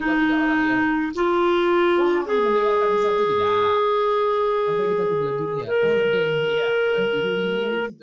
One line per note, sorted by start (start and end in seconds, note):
0.00 1.13 D#4
1.14 2.25 F4
2.25 5.64 G#4
5.66 7.90 A#4